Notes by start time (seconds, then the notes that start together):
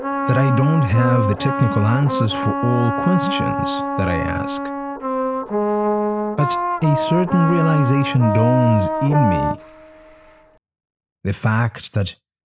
0.00 C#4
0.91 C4
1.37 C#4
2.07 C4
2.28 C#4
5.00 C4
5.49 G#3
6.37 F4
6.81 D#4
7.28 C#4
8.19 D#4
9.11 D4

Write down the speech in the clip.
that I don't have the technical answers for all questions that I ask. But a certain realization dawns in me. The fact that